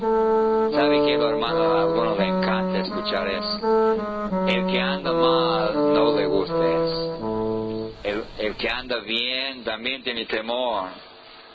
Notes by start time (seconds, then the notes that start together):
0.00 A3
0.70 D3
1.46 E3
2.16 F#3
2.88 G#3
3.61 A3
3.95 G#3
4.30 F#3
5.02 E3
5.71 D3
6.46 E3
7.18 A2